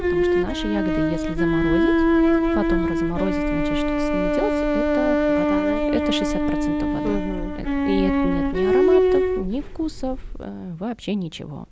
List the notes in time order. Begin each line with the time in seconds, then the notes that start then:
0.00 F4
0.47 D#4
1.36 E4
3.14 D4
7.64 C#4
8.54 F#4